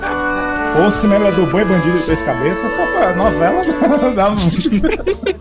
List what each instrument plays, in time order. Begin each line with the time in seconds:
0.00 bassoon B3, clarinet D4, oboe F#4, flute D5
0.55 bassoon A3
1.02 bassoon G#3, clarinet E4, oboe B4
1.55 bassoon E3, oboe G#4
2.07 bassoon A3, oboe A4, flute C#5
2.62 bassoon B3
3.12 bassoon D4, clarinet F#4, flute B4
3.62 bassoon B3, clarinet D4, flute C#5
3.89 flute D5